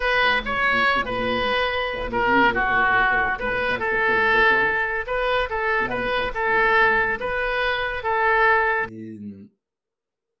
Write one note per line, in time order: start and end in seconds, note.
0.00 0.41 B4
0.45 1.05 C#5
1.05 2.10 B4
2.12 2.54 A#4
2.54 3.38 F#4
3.39 3.79 B4
3.79 5.05 A4
5.06 5.49 B4
5.49 5.89 A4
5.89 6.32 B4
6.34 7.19 A4
7.19 8.03 B4
8.03 8.87 A4